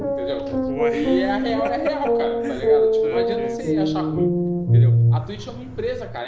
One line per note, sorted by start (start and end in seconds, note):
0.00 0.52 C#4
0.52 0.77 C4
0.77 1.03 A#3
1.04 1.54 C4
1.54 2.04 C#4
2.04 2.56 A#3
2.62 3.12 A3
3.12 3.63 A#3
3.63 4.15 D#3
4.15 4.66 F3
4.66 5.18 A#2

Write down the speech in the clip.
Entendeu? Ué. E a real é real, cara, tá ligado? Tipo, não ah, adianta você achar ruim. Entendeu? A Twitch é uma empresa, cara.